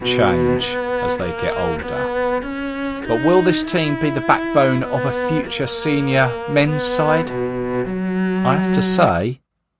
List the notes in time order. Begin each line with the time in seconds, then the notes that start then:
0.01 B2
0.59 B3
1.19 A#3
1.82 B3
2.42 C#4
3.04 D#4
3.65 E4
4.82 B3
5.46 A#3
6.65 B3
7.25 B2
7.85 F#3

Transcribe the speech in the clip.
change as they get older. But will this team be the backbone of a future senior men's side? I have to say,